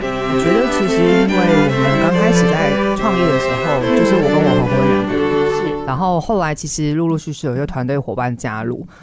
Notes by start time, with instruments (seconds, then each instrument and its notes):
0.00 cello C3, viola C4, violin G4 E5
0.41 cello C4, viola E4
0.63 cello B3, viola D4
0.84 cello A3, viola C4, violin A4
1.06 violin F5
1.26 cello G3, viola D4, violin B4 G5
1.48 violin F5
1.68 cello A3, viola C4, violin C5 E5
1.91 cello G3, viola E4
2.12 cello F3, viola A4, violin D5
2.33 violin B4
2.47 violin C5
2.55 cello G3, viola G4, violin B4
2.98 cello C3, violin C5 E5
3.41 cello C4
3.60 cello B3
3.79 cello A3, violin E4 C5, viola A4
4.03 cello G3
4.22 cello F#3, violin D4 D5
4.45 violin C5
4.62 cello G3, viola D4, violin B4
4.69 violin G4
5.07 cello D3, violin F#4 A4